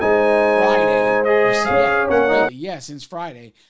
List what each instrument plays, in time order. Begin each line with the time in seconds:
0.00 tuba G#3, trombone D#4, horn C5, trumpet G#5
1.24 trombone G#4, trumpet D#5
1.64 tuba C#4, horn C#5, trumpet F5
2.09 tuba A#3, trombone C#4, trumpet F#5
2.28 trombone D#4